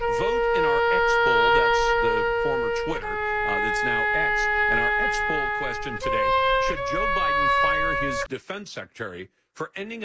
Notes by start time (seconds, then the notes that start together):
0.00 A#4
3.02 G#4
6.01 C5
6.75 C#5